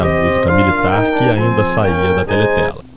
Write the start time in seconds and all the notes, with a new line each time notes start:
0.00 C4 G4 C5 D#5
0.47 D4 F4 F5
0.69 A#4
0.91 D#4 G5
1.12 D4
1.35 F3 C4 C5 G#5
1.81 A#3 C#4 A#4 G5
2.26 G#3 D#4 C5 G#5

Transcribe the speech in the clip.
a música militar que ainda saía da teletela.